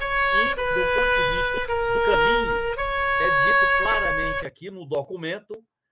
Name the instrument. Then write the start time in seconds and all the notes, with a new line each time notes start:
oboe
0.00 C#5
0.56 B4
1.68 A#4
2.77 C#5